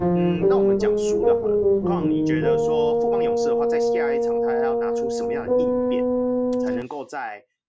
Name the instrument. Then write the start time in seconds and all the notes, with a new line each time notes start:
tuba
0.00 F3
0.40 G3
0.79 G#3
1.22 A#3
1.42 G#3
1.61 G3
1.83 F3
2.00 D#3
2.41 A#3
5.47 B3